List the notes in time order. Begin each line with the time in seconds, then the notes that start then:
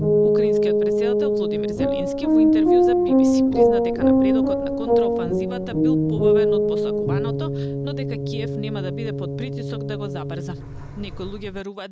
0.00 G#3
1.78 C#4
2.22 D#4
2.65 F4
3.08 C4
3.55 A#3
4.00 C4
4.43 C#4
4.86 A#3
5.28 F#3
5.72 D#3
6.18 G#3
7.05 C#3